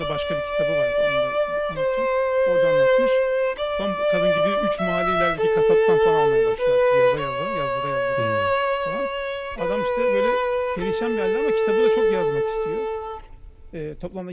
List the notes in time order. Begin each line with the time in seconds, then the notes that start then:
0.00 D5
1.76 C5
3.57 D5
4.78 E5
5.37 A4
6.58 B4
7.17 C#5
9.57 B4
10.79 A4